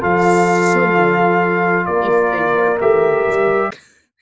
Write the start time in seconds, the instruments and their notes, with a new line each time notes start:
0.00 tuba F3, trombone F4, horn A4, trumpet F5
1.85 tuba A#3, horn A#4, trumpet D5
2.80 tuba A3, trombone G4, trumpet E5
3.27 tuba G3